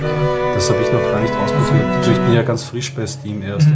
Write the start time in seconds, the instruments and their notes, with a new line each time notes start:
0.00 cello B3, viola F#4, violin B4 D5
0.58 cello A3
1.18 cello G#3, viola B3, violin E5
1.76 cello F#3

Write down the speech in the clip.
Oder? Das habe ich noch gar nicht ausprobiert. Also, ich bin ja ganz frisch bei Steam erst, Mhm.